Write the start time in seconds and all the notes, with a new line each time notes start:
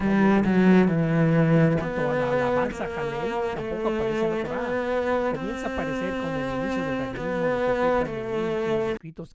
0.00 G3
0.44 F#3
0.88 E3
1.80 B3
2.71 A#3
3.57 A3
4.45 B3
5.35 C4
7.16 B3
8.06 A3